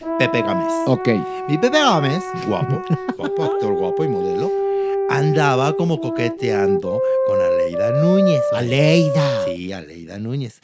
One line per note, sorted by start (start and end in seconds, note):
0.01 0.90 E4
0.90 3.18 F#4
3.18 5.91 G4
5.91 6.37 E4
6.37 6.83 G4
6.83 7.72 C5
7.72 8.63 D5
8.65 9.56 C#5